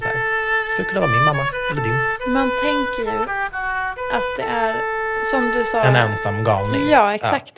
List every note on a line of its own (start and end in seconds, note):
0.01 0.99 A4
1.00 1.33 D5
1.33 1.52 C#5
1.52 1.74 B4
1.75 2.19 A4
2.19 3.05 B4
3.05 3.26 A4
3.26 3.48 G4
3.52 3.96 F#4
3.96 4.40 B4
4.40 6.56 A4
6.56 7.00 B4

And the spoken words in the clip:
så här. Det skulle kunna vara min mamma eller din. Man tänker ju att det är, som du sa... En ensam galning. Ja, exakt.